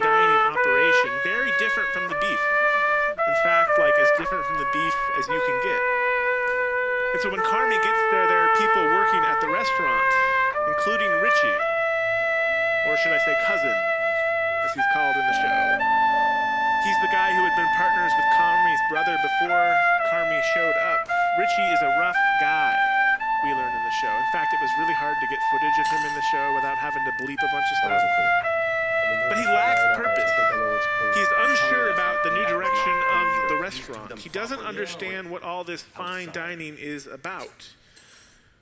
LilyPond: \new Staff \with { instrumentName = "trumpet" } { \time 4/4 \tempo 4 = 57 a'8 b'8 cis''4 d''4 e''8 d''8 | cis''4 b'2 a'4~ | a'4 c''4 d''4 e''4~ | e''2 g''4 a''4~ |
a''2 g''8 f''8 e''4 | f''4 g''4 a''2~ | a''2 g''8 f''8 e''4 | f''8 e''8 d''2 c''4 | }